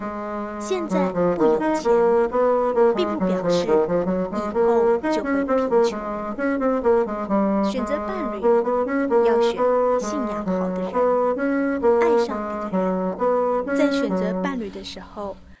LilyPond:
\new Staff \with { instrumentName = "bassoon" } { \time 4/4 \tempo 4 = 132 gis2 fis8 f8 dis8 dis'8 | ais4 b4 ais8 gis8 fis8 f8 | dis8 f8 fis8 gis8 ais4 dis'8 cis'8 | c'8 ais8 gis4 cis'8 c'8 ais8 gis8 |
g4 gis4. ais8 b8 cis'8 | ais4 b4 gis4 fis4 | b4 cis'4 ais4 gis4 | fis4 b4 cis'4 fis4 | }